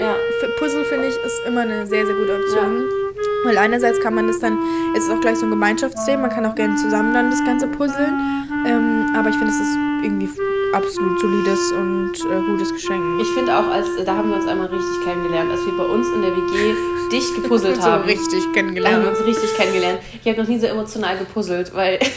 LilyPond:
\new Staff \with { instrumentName = "clarinet" } { \time 4/4 \tempo 4 = 96 ais'2. g'4~ | g'4 gis'4 g'8 f'8 e'4~ | e'4. a4 d'4.~ | d'8 cis'4 d'2~ d'8~ |
d'8 g'4 f'2 e'8~ | e'8 f'2 e'4 f'8~ | f'1~ | f'4 e'4 a'2 | }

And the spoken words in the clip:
Ja. Puzzle, finde ich, ist immer eine sehr, sehr gute Option. Weil einerseits kann man das dann, es ist auch gleich so ein Gemeinschaftsthema, man kann auch gerne zusammen dann das Ganze puzzeln. Ähm, aber ich finde, es ist irgendwie absolut solides und äh, gutes Geschenk. Ich finde auch, als da haben wir uns einmal richtig kennengelernt, als wir bei uns in der WG dicht gepuzzelt so haben. richtig Da haben wir kennengelernt. uns richtig kennengelernt. Ich habe noch nie so emotional gepuzzelt, weil